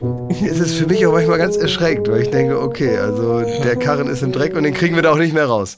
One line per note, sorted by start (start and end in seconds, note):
0.01 0.45 B2
0.45 0.91 E3
0.91 1.38 A3
1.40 1.63 G#3
1.63 1.86 F#3
1.89 2.31 G#3
2.31 2.78 A#3
2.84 3.28 B3
3.28 3.74 A#3
3.74 4.21 B3
4.21 5.15 F#3